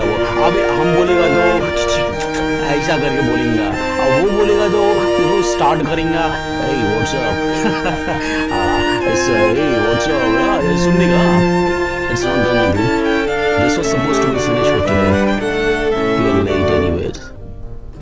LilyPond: <<
  \new Staff \with { instrumentName = "violin" } { \time 4/4 \tempo 4 = 113 d''4. dis''8 f''4 d''4 | g''2. a''4 | ais''2. g''4~ | g''2.~ g''8 gis''8 |
ais''4 gis''4 g''2 | a''2. g''4 | a''8 g''8 f''4 e''4 d''4 | e''8 fis''16 g''16 fis''4 e''4 d''4 | }
  \new Staff \with { instrumentName = "violin" } { \time 4/4 ais'2 c''4 ais'4~ | ais'2. c''4 | d''2. ais'4~ | ais'1~ |
ais'4 c''4 d''4 c''4~ | c''2. d''4 | a'2~ a'8 g'8 fis'4 | b'4 a'4. g'8 fis'4 | }
  \new Staff \with { instrumentName = "viola" } { \time 4/4 f'1 | dis'1 | f'2. dis'4~ | dis'1 |
f'2. e'4 | f'1 | e'4 d'4 cis'4 d'4~ | d'2 cis'4 a4 | }
  \new Staff \with { instrumentName = "cello" } { \time 4/4 ais,4 ais4 a4 ais4 | dis2 dis'4 c'4 | ais2. dis4~ | dis2. dis'4 |
d'4 c'4 ais4 c'4 | f2 f'4 b4 | cis'4 d'4 a4 d4 | g4 a4 a,4 d4 | }
>>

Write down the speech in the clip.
है वो? अभी हम बोलेगा तो ऐसा करके बोलेगा। और वो बोलेगा तो, तो स्टार्ट करेगा। Hey व्हाट्सअप ऐसा hey व्हाट्सअप सुनने का? It's not done anything this was supposed to be finish for today you are late